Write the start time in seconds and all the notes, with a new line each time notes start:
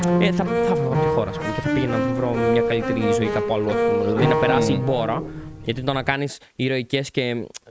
0.00 F3
0.46 A#3
0.93 D#3
1.41 D#4
1.64 D4
1.87 C4
2.34 A#3
2.80 C4
3.00 A#3
3.23 G#3
3.70 A#3
4.21 D#3